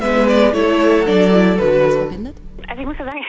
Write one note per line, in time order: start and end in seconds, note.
0.00 0.53 G#3
0.00 0.54 B3
0.00 0.53 B4
0.00 0.26 E5
0.27 0.53 D5
0.53 1.06 A3
0.53 1.05 E4
0.53 2.12 A4
0.53 1.05 C#5
1.05 1.59 F#3
1.05 1.31 D4
1.05 1.58 D5
1.31 1.58 E4
1.58 2.11 D3
1.58 2.11 F#4
1.58 2.10 B4